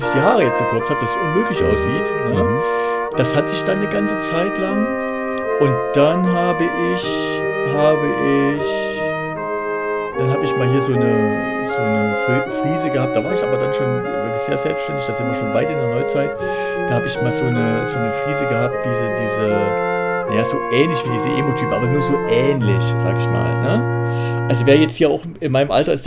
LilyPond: <<
  \new Staff \with { instrumentName = "trumpet" } { \time 4/4 \tempo 4 = 77 ais'8 c''8 d''4 dis''4 d''4 | dis''1 | d''4 dis''4 d''4 dis''4 | c''4 cis''4 dis''4 f''4 |
fis''2 f''2~ | f''4 gis''4 fis''4 f''4 | dis''4 f''4 cis''4 c''4~ | c''4 ais'2. | }
  \new Staff \with { instrumentName = "horn" } { \time 4/4 f'4 ais'2.~ | ais'2 c''2 | ais'1 | gis'4 g'4 gis'4 cis''8 c''8 |
cis''4 c''4 cis''2~ | cis''2~ cis''8 c''8 cis''4 | c''2~ c''8 ais'4. | a'4 f'2. | }
  \new Staff \with { instrumentName = "trombone" } { \time 4/4 d'8 dis'8 f'4 g'4 f'4 | g'2. f'4~ | f'4 g'4 f'4 dis'4~ | dis'4 cis'4 gis'2 |
fis'4 gis'2. | ais'4 gis'4 ais'8 gis'4.~ | gis'4 a'4 f'4 fis'4 | f'8 dis'8 cis'2. | }
  \new Staff \with { instrumentName = "tuba" } { \time 4/4 ais2 g8 gis8 ais4 | dis4 dis'4 c'4 a4 | ais4 dis8 g8 ais8 gis8 g8 dis8 | gis4 ais4 c'4 cis'4 |
dis'4 gis4 cis'4. c'8 | ais8 gis8 fis8 f8 dis4 cis4 | gis8 fis8 f4 ais4 dis4 | f4 ais,2. | }
>>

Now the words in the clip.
ich die Haare jetzt so kurz habe, dass es unmöglich aussieht. Ne? Mhm. Das hatte ich dann eine ganze Zeit lang. Und dann habe ich, habe ich, dann habe ich mal hier so eine, so eine Fri- Friese gehabt. Da war ich aber dann schon wirklich sehr selbstständig. Da sind wir schon weit in der Neuzeit. Da habe ich mal so eine, so eine Friese gehabt, wie sie diese, naja, so ähnlich wie diese Emo-Typen, aber nur so ähnlich, sag ich mal. Ne? Also wer jetzt hier auch in meinem Alter ist,